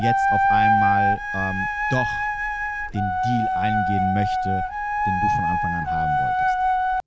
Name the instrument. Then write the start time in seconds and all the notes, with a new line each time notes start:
flute
0.00 G5
1.15 G#5
2.94 F#5
4.68 G#5
5.84 F#5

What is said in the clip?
jetzt auf einmal ähm, doch den Deal eingehen möchte, den du von Anfang an haben wolltest.